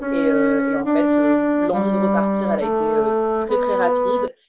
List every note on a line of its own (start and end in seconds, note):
0.00 0.84 C#4
0.84 1.71 D4
1.72 2.59 G3
2.60 3.47 A3
3.47 4.28 B3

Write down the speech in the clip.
Et, et en fait, l'envie de repartir, elle a été très très rapide.